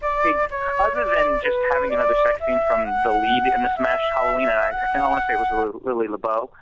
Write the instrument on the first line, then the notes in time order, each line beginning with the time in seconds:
flute
0.01 D5
0.50 C#5
0.94 D5
1.42 B4
1.89 D5
2.40 E5
2.84 F#5
3.76 E5
4.70 F#5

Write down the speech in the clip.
It, other than just having another sex scene from the lead in the Smash Halloween, and I, I think I want to say it was Lily LaBeau.